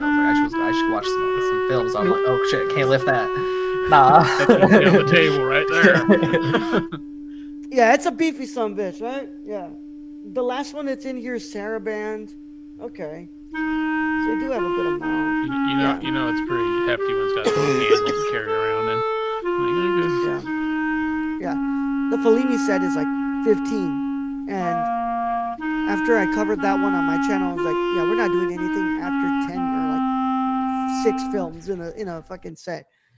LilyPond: \new Staff \with { instrumentName = "clarinet" } { \time 4/4 \tempo 4 = 61 d'8 e'8 fis'4 g'4 fis'4~ | fis'4 g'4 e'4 d'4~ | d'1~ | d'4.~ d'16 dis'4 f'8 dis'8 cis'16~ |
cis'16 dis'8 f'8 g'8 gis'4 a'4 f'16~ | f'8. dis'4 cis'2~ cis'16~ | cis'4 ais4 dis'4 cis'4 | f'4 dis'8 cis'8 c'2 | }